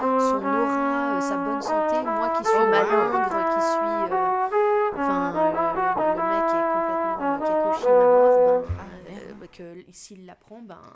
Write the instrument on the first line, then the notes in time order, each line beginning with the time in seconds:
trombone
0.00 C4
0.41 C#4
1.68 D#4
2.04 E4
2.44 A4
2.89 G#4
3.11 F#4
3.30 E4
4.10 F#4
4.51 G#4
4.95 C#4
5.34 D#4
5.54 E4
5.75 F#4
5.98 D#4
6.16 E4
7.18 C#4
7.39 D#4
7.81 B3